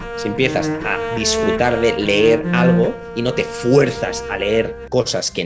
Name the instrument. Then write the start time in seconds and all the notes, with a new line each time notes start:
cello
0.00 A#3
0.41 D#3
0.81 A#3
1.20 A3
1.59 A#3
2.04 D#3
2.43 F3
2.86 A#3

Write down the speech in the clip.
Si empiezas a disfrutar de leer algo y no te fuerzas a leer cosas que